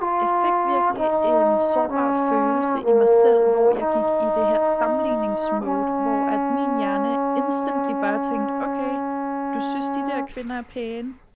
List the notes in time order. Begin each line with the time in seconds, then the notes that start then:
0.00 F4
0.95 D#4
1.88 C#4
2.81 A#3
3.75 D#4
5.62 C#4